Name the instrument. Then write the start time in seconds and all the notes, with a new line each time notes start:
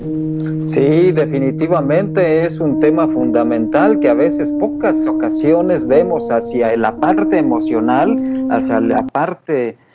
tuba
0.00 D#3
2.68 D#4
3.73 D4
4.79 D#4
5.90 A#3
6.97 D#4
8.03 C4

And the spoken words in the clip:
Sí, definitivamente es un tema fundamental que a veces pocas ocasiones vemos hacia la parte emocional, hacia la parte